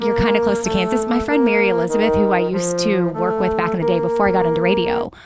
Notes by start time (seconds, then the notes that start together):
0.00 A#3
0.63 A3
1.28 A#3
1.87 D#3
2.51 F3
3.13 A3
3.80 A#3